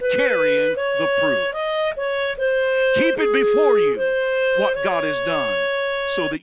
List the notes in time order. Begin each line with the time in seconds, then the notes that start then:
0.00 B4
0.76 C#5
1.53 D#5
1.96 C#5
2.37 C5
3.16 G#4
3.96 C5
4.75 C#5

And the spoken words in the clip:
carrying the proof. Keep it before you what God has done so that